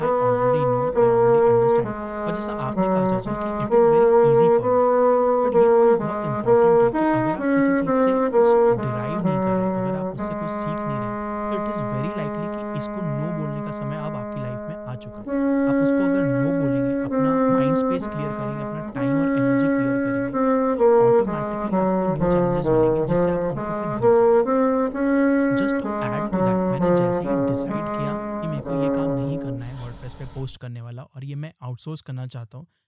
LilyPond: \new Staff \with { instrumentName = "bassoon" } { \time 4/4 \tempo 4 = 65 b4 ais4 gis4 fis8 gis8 | ais4 b4 ais8 gis8 ais8 dis'8 | cis'8 c'8 ais8 gis8 fis4 gis4~ | gis1~ |
gis8 cis'2 c'4 gis8~ | gis8 cis'4. c'8 ais8 gis8 fis8 | f8 dis8 f8 gis8 ais8 c'8 cis'4 | gis8 fis8 f8 cis8 gis4 cis4 | }